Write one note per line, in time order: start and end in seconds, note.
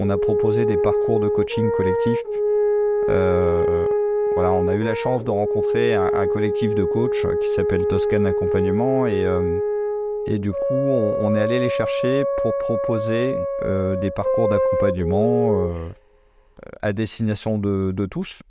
0.00 1.49 G#4
1.49 2.24 A#4
2.24 4.81 G#4
4.81 5.19 A#4
5.24 10.49 G#4
10.50 14.22 C#5
14.22 14.97 C5
14.97 15.72 G#4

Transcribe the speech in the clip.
on a proposé des parcours de coaching collectif euh, voilà, on a eu la chance de rencontrer un, collectif de coachs qui s'appelle Toscan Accompagnement et, euh, et du coup, on, est allé les chercher pour proposer euh, des parcours d'accompagnement à destination de, tous.